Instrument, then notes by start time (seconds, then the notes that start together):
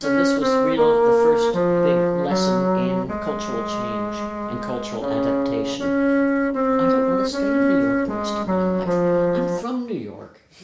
bassoon
0.02 C#4
0.40 C4
0.76 A#3
1.53 F3
2.28 F#3
3.08 G#3
5.00 C#3
5.78 C#4
6.53 C4
7.31 C#4
8.07 G#3
8.46 F#3
8.85 F3